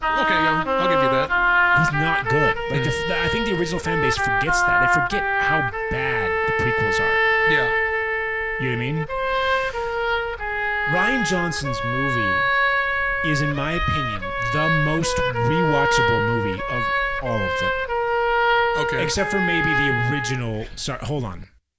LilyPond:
\new Staff \with { instrumentName = "oboe" } { \time 4/4 \tempo 4 = 94 dis'4 c'4 f'4 g'8 a'8 | ais'2 a'8 g'8 f'4 | g'4 a'2.~ | a'2~ a'16 c''4 ais'8.~ |
ais'16 gis'2 cis''4.~ cis''16~ | cis''4~ cis''16 dis''4 cis''4~ cis''16 b'8 | ais'2 cis''4 c''4 | ais'2 gis'2 | }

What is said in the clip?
Okay, yeah, I'll give you that. He's not good. Like the, hmm. the, I think the original fan base forgets that. They forget how bad the prequels are. Yeah, You know what I mean? Rian Johnson's movie is, in my opinion, the most rewatchable movie of all of them, Okay. except for maybe the original. Sorry, hold on,